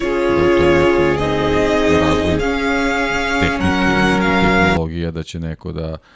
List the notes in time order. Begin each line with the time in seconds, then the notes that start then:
0.00 C#4 F4 G#4 C#5
1.17 C4 D#4 D#5
2.39 C#4 F5
3.59 F#3 A#4 F#5
4.20 F5